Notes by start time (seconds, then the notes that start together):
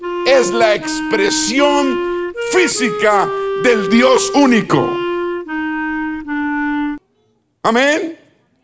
0.00 F4
0.79 D#4
1.55 F4
2.33 A#4
2.74 G#4
3.10 G4
4.67 F4
5.44 D#4
6.24 D4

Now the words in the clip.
es la expresión física del Dios único. Amén.